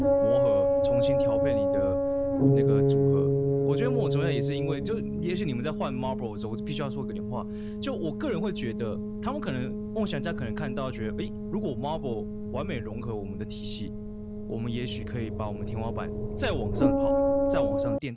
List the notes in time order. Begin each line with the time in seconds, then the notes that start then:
0.00 C#4
2.40 C#3
4.78 G#3
16.80 C#4